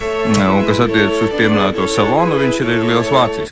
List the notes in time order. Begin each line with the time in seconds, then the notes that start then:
0.00 A3 A4 C#5 E5
0.41 G#3 E4 B4
0.85 A3 A4 C#5
1.29 B3 D4 D5
1.50 G#4
1.72 C#4 E4 A4 C#5
1.94 D4
2.15 E4 G#4 B4
2.61 A3 A4 C#5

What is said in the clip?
Un, kas attiecas uz pieminēto Savonu, viņš ir arī liels Vācijas